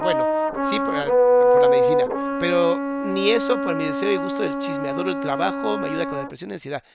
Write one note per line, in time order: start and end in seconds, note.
0.00 0.53 D#4
0.53 1.05 C#4
1.05 2.10 B3
2.11 6.31 C#4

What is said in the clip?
Bueno, sí, por, por la medicina, pero ni eso por mi deseo y gusto del chisme. Adoro el trabajo, me ayuda con la depresión y ansiedad.